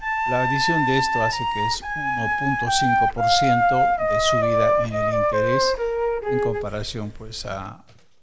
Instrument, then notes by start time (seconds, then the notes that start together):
flute
0.00 A5
1.32 A#5
1.82 G#5
2.67 G5
3.16 F5
3.98 D#5
4.41 D5
4.90 D#5
5.12 D5
5.32 C5
5.77 A#4
6.22 G#4